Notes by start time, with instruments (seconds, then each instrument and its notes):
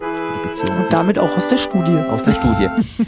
0.00 bassoon E3, clarinet E4 B4, saxophone G#4
0.56 bassoon A3, saxophone A4, clarinet C5
1.12 bassoon B3, clarinet D4 D5, saxophone G4
1.70 bassoon C4, clarinet C4 E5
2.24 bassoon A3, saxophone A4, clarinet F5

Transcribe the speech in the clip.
Oder Beziehung. Und damit auch aus der Studie. Aus der Studie.